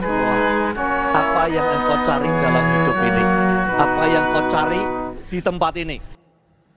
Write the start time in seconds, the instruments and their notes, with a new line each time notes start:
0.00 cello G#3, saxophone D#4, oboe G#4 B4
0.72 cello A#3, saxophone C#4, oboe F#4 C#5
1.13 oboe E4
1.45 cello B3, saxophone B3, oboe D#4 D#5
2.21 cello E3, oboe G#4 C#5
2.93 cello F#3, saxophone A#3, oboe F#4
3.66 cello B2, saxophone D#4, oboe B4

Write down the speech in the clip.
semua. Apa yang engkau cari dalam hidup ini? Apa yang kau cari di tempat ini?